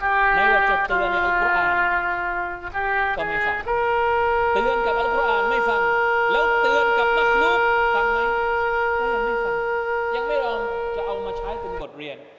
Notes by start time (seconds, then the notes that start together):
0.00 G4
0.88 F4
2.73 G4
3.18 G#4
3.65 A#4